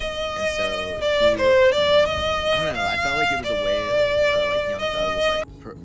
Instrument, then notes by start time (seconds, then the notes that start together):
violin
0.00 D#5
1.01 D5
1.38 C5
1.71 D5
2.05 D#5
2.74 F5
3.43 D5
4.79 D#5